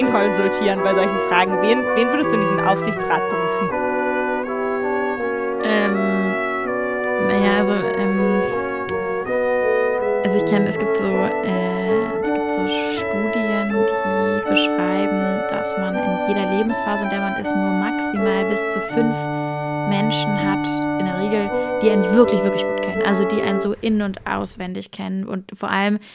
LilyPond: <<
  \new Staff \with { instrumentName = "trumpet" } { \time 4/4 \tempo 4 = 81 b'4 cis''4 d''4 cis''8 d''16 e''16 | cis''4 b'4 cis''4. d''8 | e''4 d''4 cis''2~ | cis''8 dis''4 e''2~ e''8~ |
e''8 fis''4 e''4 a''4 fis''8~ | fis''4. g''4 a''8 g''8 fis''8~ | fis''8 e''4 fis''2~ fis''8~ | fis''2 e''2 | }
  \new Staff \with { instrumentName = "horn" } { \time 4/4 fis'4 g'8 fis'4 b'4. | ais'4 fis'4 g'4 fis'4~ | fis'1~ | fis'4. gis'4 a'4.~ |
a'2~ a'8 cis''4 d''8~ | d''2~ d''8 a'4.~ | a'1~ | a'4 b'2 a'8 g'8 | }
  \new Staff \with { instrumentName = "trombone" } { \time 4/4 d'4 e'4 d'8 fis'8 g'4 | fis'8 e'8 d'4 e'8 d'8 cis'4~ | cis'4. b4 ais8 b8 cis'8 | ais8 b2 cis'8 d'8 e'8 |
cis'8 d'4 e'4 a'4.~ | a'4. d'4 e'4 d'8~ | d'8 cis'4 d'2~ d'8~ | d'2. cis'4 | }
  \new Staff \with { instrumentName = "tuba" } { \time 4/4 b4. ais8 b4 e4 | fis4 b2 ais4~ | ais4 b4 fis4 gis8 ais8 | fis8 b8 a8 gis8 e8 a8 b8 cis'8 |
a8 d'4 cis'4 a4 d'8~ | d'8 cis'4 b4 cis'4 d'8~ | d'8 a4 d2 d'8~ | d'8 cis'8 b8 a8 g4 a4 | }
>>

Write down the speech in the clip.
den konsultieren bei solchen Fragen. Wen, wen würdest du in diesen Aufsichtsrat berufen? Ähm, naja, also, ähm, also ich kenne, es gibt so, äh, es gibt so Studien, die beschreiben, dass man in jeder Lebensphase, in der man ist, nur maximal bis zu fünf Menschen hat, in der Regel, die einen wirklich, wirklich gut kennen. Also die einen so in- und auswendig kennen und vor allem,